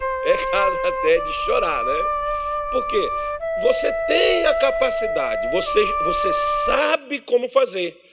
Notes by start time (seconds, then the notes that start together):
0.00 C5
1.14 D5
3.39 E5
5.65 D5